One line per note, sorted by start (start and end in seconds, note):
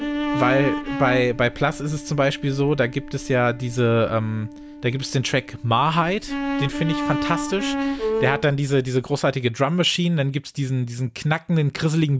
0.00 0.84 D4
0.85 1.25 C#4
1.25 6.28 D4
6.28 6.70 C#4
6.71 7.55 D4
7.57 7.99 C#4
7.99 8.41 A3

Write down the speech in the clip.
weil bei, bei Plus ist es zum Beispiel so, da gibt es ja diese, ähm, da gibt es den Track Marheit, den finde ich fantastisch. Der hat dann diese, diese großartige Drum Machine, dann gibt es diesen, diesen knackenden, grisseligen